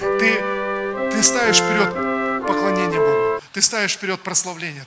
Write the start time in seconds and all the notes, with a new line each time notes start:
0.00 G3 G4 B4 D5
0.93 C4 C5 E5
1.43 F3 A4 F5
1.94 C4 G4 E5
2.41 D4 F4 A4 D5
2.91 A3 E4 C5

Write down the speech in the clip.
Ты, ты ставишь вперед поклонение Богу. Ты ставишь вперед прославление.